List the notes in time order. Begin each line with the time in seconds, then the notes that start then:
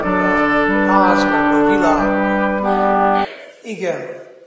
0.00 F#3 D4 A4 D5
0.37 D3
0.67 G3 B4
1.00 G4
1.30 D3 A4
1.64 F#4
1.96 G3 G4 B4
2.61 B3 D4 G4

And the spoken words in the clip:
ebbe a házba, ebbe a világba. Igen,